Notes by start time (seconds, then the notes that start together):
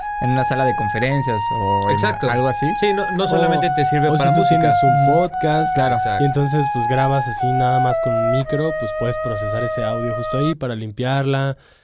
0.00 G#5
1.09 A#5
2.12 G#5
3.18 F#5
4.21 F5
5.29 F#5
6.36 G#5
7.38 F#5
7.89 E5
8.44 D#5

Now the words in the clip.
en una sala de conferencias o en algo así. Sí, no, no solamente O- te sirve o para si tú música. tienes un podcast. Claro. Exacto. Y entonces pues grabas así nada más con un micro, pues puedes procesar ese audio justo ahí para limpiarla.